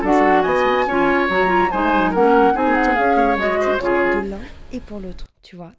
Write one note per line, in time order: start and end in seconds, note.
0.00 0.45 D4
0.00 0.88 F#4
0.00 0.42 A4
0.00 0.41 F#5
0.41 0.86 B3
0.41 0.85 D#5
0.41 1.25 G#5
0.86 1.28 C#4
0.86 1.30 F4
0.86 1.71 C#5
1.28 1.70 F#3
1.28 1.47 F#4
1.28 1.70 A#5
1.47 1.68 F4
1.70 2.13 G#3
1.70 2.15 D#4
1.70 2.11 C5
1.70 2.12 G#5
2.11 2.54 A#3
2.11 2.53 C#4
2.11 2.53 A#4
2.11 2.56 F#5
2.53 2.96 C4
2.53 2.94 D#4
2.53 3.16 G#4
2.53 2.74 G#5
2.74 2.95 F#5
2.94 3.37 C#4
2.94 3.36 G#4
2.94 3.37 F5
3.16 3.58 C#5
3.37 3.79 G#3
3.37 3.80 F#4
3.37 3.77 D#5
3.61 3.82 C5
3.77 4.22 C#3
3.77 4.22 F4
3.77 4.19 C#5
3.84 4.26 G#4